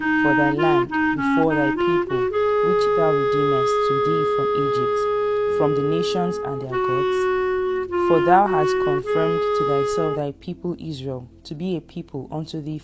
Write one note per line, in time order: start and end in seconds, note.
0.00 0.55 D#4
0.55 0.84 F4
0.89 1.16 D#4
1.16 1.45 C#4
1.46 1.75 D#4
1.75 2.04 F4
2.06 2.30 F#4
2.30 6.67 G#4
6.69 7.86 F#4
7.88 8.43 F4
8.43 9.01 F#4
9.03 10.19 G#4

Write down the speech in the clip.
for thy land before thy people, which thou redeemest to thee from Egypt, from the nations and their gods? For thou hast confirmed to thyself thy people Israel to be a people unto thee